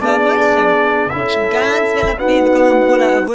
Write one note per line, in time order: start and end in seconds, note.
0.00 1.10 B3
0.00 1.09 D4
0.00 1.10 G#4
0.00 1.09 D5
1.09 2.20 C#4
1.09 2.17 E4
1.09 2.17 A4
1.09 2.18 E5
2.17 3.26 B3
2.17 3.28 D#4
2.17 3.27 F#4
2.17 3.27 F#5